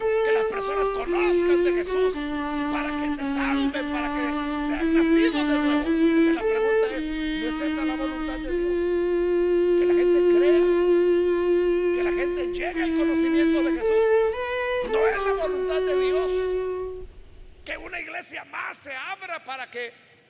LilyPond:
\new Staff \with { instrumentName = "viola" } { \time 4/4 \tempo 4 = 113 a'4 g'4 f'4. fis'8 | d'2 cis'4 d'4~ | d'4 e'4 d'4 e'4 | a'4 dis'2. |
f'1~ | f'1 | e'2 a'4 b'4 | a'8 g'8 fis'2. | }